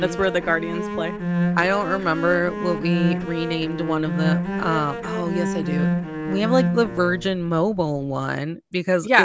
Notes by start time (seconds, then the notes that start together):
0.00 A#3
0.45 G#3
1.19 F3
1.65 A#3
1.81 C4
2.03 C#4
2.44 G#3
2.82 F3
3.21 A#3
3.64 D#3
4.06 F3
4.45 G3
4.63 A3
4.83 A#3
5.05 A3
5.24 G3
5.63 F3
6.02 D#3
6.41 F3
6.85 A#2